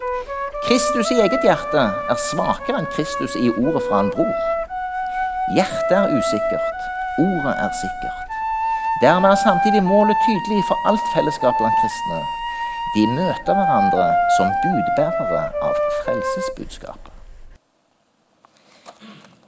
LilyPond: \new Staff \with { instrumentName = "flute" } { \time 4/4 \tempo 4 = 116 b'8 cis''8 d''4 e''4 d''4~ | d''4 cis''2 b'4 | e''4 fis''2 e''4~ | e''4 fis''2. |
a''2 g''4 a''4 | ais''2 a''4 ais''4~ | ais''2 g''4 f''4 | g''8 f''8 e''4 d''4 c''4 | }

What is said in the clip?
Kristus i eget hjerte er svakere enn Kristus i ordet fra en bror. Hjertet er usikkert, ordet er sikkert. Dermed er samtidig målet tydelig for alt fellesskap blant kristne. De møter hverandre som budbærere av frelsesbudskapet.